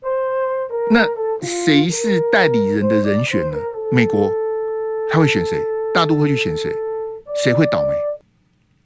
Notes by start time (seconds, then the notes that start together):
0.02 C5
0.69 A#4
1.16 A4
1.41 F4
1.89 A#4
2.80 C5
3.04 D5
3.30 C5
3.52 A#4
3.74 A4
7.26 D5